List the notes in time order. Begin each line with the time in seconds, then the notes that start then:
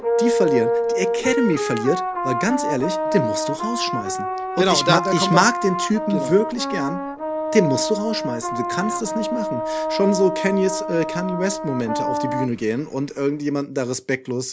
0.00 A#3
1.22 A#4
1.55 G#4
1.85 F#4
2.14 F4
2.47 D4
2.81 D#4
3.58 F4
4.04 F#4
4.68 F4
5.93 D#4
6.55 C#4
7.17 D#4
8.41 F4
9.04 D#4
11.87 D4